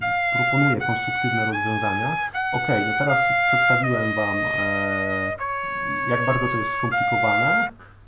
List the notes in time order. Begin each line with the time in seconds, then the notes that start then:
0.01 F5
0.79 F#5
1.52 G#5
2.33 F#5
3.08 F5
3.83 D#5
5.38 C#5
6.91 F5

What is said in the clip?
proponuje konstruktywne rozwiązania. Ok, no teraz przedstawiłem Wam, e, jak bardzo to jest skomplikowane